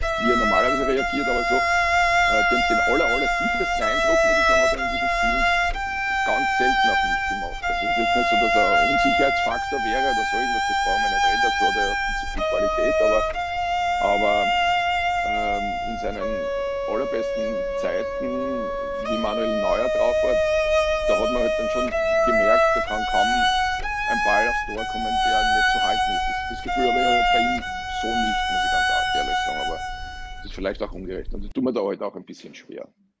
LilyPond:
\new Staff \with { instrumentName = "violin" } { \time 4/4 \tempo 4 = 63 e''4 f''2. | e''4 f''4 g''2 | f''2 g''2~ | g''4 dis''4 f''2~ |
f''4 cis''2. | dis''2. e''4 | fis''4 gis''4 fis''2 | f''4 fis''2. | }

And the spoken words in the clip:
wie er normalerweise reagiert, aber so den, den aller, aller sichersten Eindruck, muss ich sagen, hat er in diesen Spielen ganz selten auf mich gemacht. Also es ist jetzt nicht so, dass er ein Unsicherheitsfaktor wäre oder so irgendwas, das brauchen wir nicht reden, dazu hat er ja viel zu viel Qualität, aber, aber ähm, in seinen allerbesten Zeiten, wie Manuel Neuer drauf war, da hat man halt dann schon gemerkt, da kann kaum ein Ball aufs Tor kommen, der nicht zu halten ist. Das, das Gefühl habe ich halt bei ihm so nicht, muss ich ganz ehrlich sagen, aber das ist vielleicht auch ungerecht und das tut mir da halt auch ein bisschen schwer.